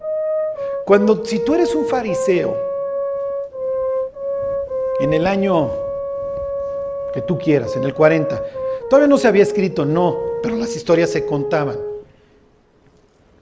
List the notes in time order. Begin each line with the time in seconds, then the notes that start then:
0.00 D#5
0.55 C#5
0.87 B4
1.18 A#4
2.04 C5
2.32 C#5
3.51 C5
4.12 C#5
4.66 C5
5.29 C#5
7.63 C5
7.91 C#5
8.52 C5
8.80 A#4
9.10 G#4
9.69 A#4
10.87 G#4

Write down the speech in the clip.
Cuando si tú eres un fariseo en el año que tú quieras, en el 40, todavía no se había escrito, no, pero las historias se contaban.